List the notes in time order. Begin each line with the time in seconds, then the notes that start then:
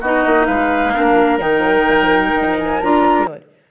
0.00 B3 D#4 F#4 D#5
0.25 A#3
0.45 G#3 B4 F5
0.93 A#3 D4 A#4
1.39 D#3 D#4 G5
2.35 D#4
2.58 G#5
2.82 D4 F4 A#5